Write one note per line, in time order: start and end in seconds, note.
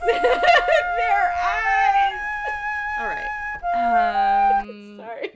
0.00 1.62 F5
1.63 2.10 G5
2.10 3.60 G#5
3.61 4.11 F5
4.12 4.62 G5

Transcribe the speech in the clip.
Their eyes. All right. Um, Sorry.